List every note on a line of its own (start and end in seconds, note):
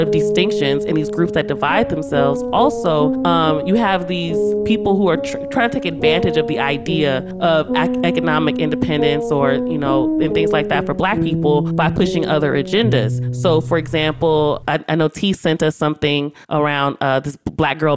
0.00 1.68 G#3
1.68 2.11 C#4
2.13 2.56 B3
2.57 2.98 A#3
2.98 3.41 C4
3.44 4.28 C#4
4.28 5.13 G#3
5.13 5.98 C#4
6.00 6.86 A#3
6.86 7.67 F#3
7.67 8.96 B3
8.97 9.40 A#3
9.40 9.83 B3
9.85 10.27 D#4
10.27 10.70 G#3
10.71 11.12 F#3
11.12 11.98 E3
11.99 12.82 F#3
12.82 13.68 B2